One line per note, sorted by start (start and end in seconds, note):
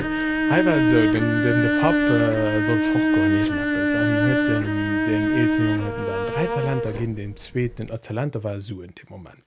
0.00 1.15 D#4
1.17 2.32 D4
2.33 3.48 D#4
3.48 4.63 D4
4.65 5.78 D#4
5.78 6.94 A#3